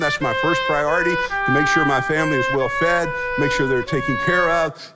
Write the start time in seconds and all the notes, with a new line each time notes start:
0.00 D5
0.20 C5
0.86 B4
1.29 G4
2.15 C5
2.59 C#5
3.02 B4
3.86 C#5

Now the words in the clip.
That's my first priority to make sure my family is well fed, make sure they're taken care of.